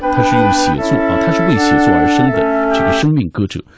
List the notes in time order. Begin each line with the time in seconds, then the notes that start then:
0.00 B3 D4 B4 G5
0.76 C#4 E4 A4 E5
1.53 D4 F#5
2.27 A3 C#4 E5
2.68 G4